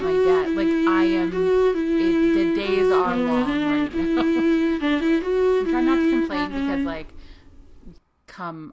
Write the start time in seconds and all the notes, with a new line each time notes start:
0.00 F#4
0.44 E4
1.32 F#4
1.74 E4
2.64 F#4
3.04 B3
3.45 D4
3.93 E4
4.80 D4
5.00 E4
5.21 F#4
5.65 E4
6.30 D4
6.50 C#4